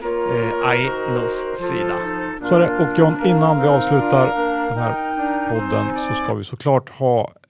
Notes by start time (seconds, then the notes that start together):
0.00 A#3 F4 A#4 C#5
0.81 D#3 F#4 C5
1.58 F3 F4 A4
1.98 D#4
2.37 A#2 D4 F4 A#4
3.17 A#3 A#4 F5
3.55 C4 D#4
3.96 D4 F4
4.31 A#3 D4
4.73 D#4 G5
5.17 D4
5.53 C4 C5 G#5
5.94 D5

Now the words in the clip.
eh, Ainos sida. Så är det. Och John, innan vi avslutar den här podden så ska vi såklart ha